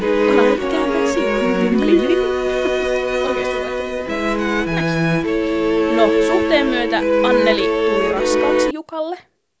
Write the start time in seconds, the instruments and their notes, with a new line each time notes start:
0.00 cello G#3, viola D#4, violin G#4 B4
0.57 cello A#3, viola C#4, violin F#4 C#5
0.87 violin G#4
1.14 cello G#3, viola F#4, violin A#4
1.44 cello F#3
1.72 cello B3, violin B4 D#5
4.06 cello G#3, viola E4, violin E5
4.38 violin F#5
4.66 cello E3, violin G#5
5.22 cello A3, violin A4 C#5
6.98 cello G#3, violin B4
7.56 cello A3, violin A4 C#5
8.01 violin G#4
8.16 viola D#4, violin F#4 B4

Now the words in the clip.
On aika kääntää sivu. Oikeasti vaihtui sivu mulla. Nice. No, suhteen myötä Anneli tuli raskaaksi Jukalle,